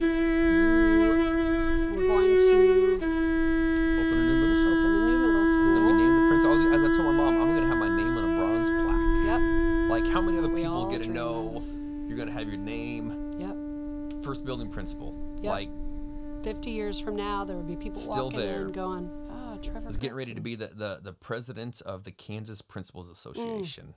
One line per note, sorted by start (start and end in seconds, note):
0.00 1.97 E4
1.97 2.97 F#4
3.00 11.49 E4
11.49 19.99 D4